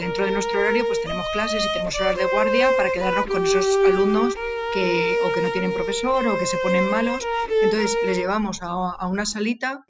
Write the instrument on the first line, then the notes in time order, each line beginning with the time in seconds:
violin
0.00 A#4
1.06 D#5
1.93 D5
2.15 C5
2.99 B4
3.27 G4
4.35 A#4
6.14 C5
7.20 A#4
7.48 A4
7.76 A#4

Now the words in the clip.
dentro de nuestro horario pues tenemos clases y tenemos horas de guardia para quedarnos con esos alumnos que o que no tienen profesor o que se ponen malos, entonces les llevamos a, una salita